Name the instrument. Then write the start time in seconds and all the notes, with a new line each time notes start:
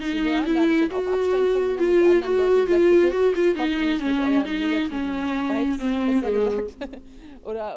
viola
0.00 D#4
0.45 E4
0.90 F#4
1.78 F4
2.23 F#4
2.66 F4
3.11 F#4
3.35 F4
3.55 D#4
3.99 C#4
4.45 D#4
4.89 C#4
5.79 C4
6.23 G#3